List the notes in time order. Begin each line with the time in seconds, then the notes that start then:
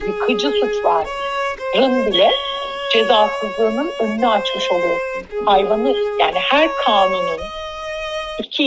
0.00 G#4
1.04 C#5
1.58 C5
2.11 C#5
4.18 C5
5.30 G#4
6.32 C#5
7.37 D#5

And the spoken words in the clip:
yıkıcı suçların bile cezasızlığının önünü açmış oluyorsunuz. Hayvanı yani her kanunun iki